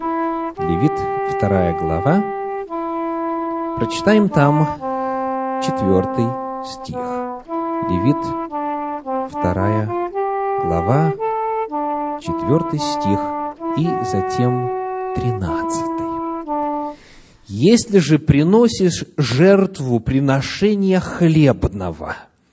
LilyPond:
\new Staff \with { instrumentName = "saxophone" } { \time 4/4 \tempo 4 = 113 e'4 g'2.~ | g'4 e'2. | d'4 c'2.~ | c'4 b4 e'2 |
d'4 c'8 d'8 e'8 f'8 g'4~ | g'4 a'4 d'4 e'4 | d'4. e'8 fis'2~ | fis'4 e'2 d'4 | }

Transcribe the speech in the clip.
Левит, вторая глава, прочитаем там четвертый стих. Левит, вторая глава, четвертый стих и затем тринадцатый. Если же приносишь жертву приношения хлебного,